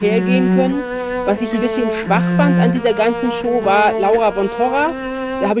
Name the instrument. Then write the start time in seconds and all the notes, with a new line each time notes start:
cello
0.01 F#3
0.70 B3
1.35 A3
2.06 F3
2.77 A#3
3.44 A3
4.16 A#3
4.84 C4